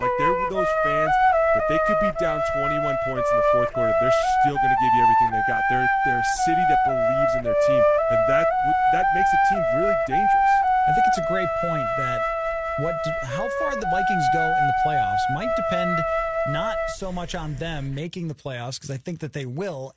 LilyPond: \new Staff \with { instrumentName = "flute" } { \time 4/4 \tempo 4 = 113 b'4 dis''4 fis''8 e''8 dis''4 | e''2 d''4 e''4 | fis''8 g''8 a''4 g''2 | fis''4 e''4 d''4 e''4 |
fis''4 g''4 e''4 g''4 | fis''4 e''2.~ | e''4 cis''4 fis''2~ | fis''4 e''2. | }